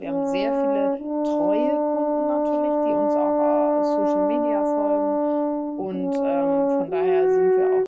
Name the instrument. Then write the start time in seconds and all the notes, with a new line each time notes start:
horn
0.00 C#4
0.98 D4
5.92 C#4
6.88 F#4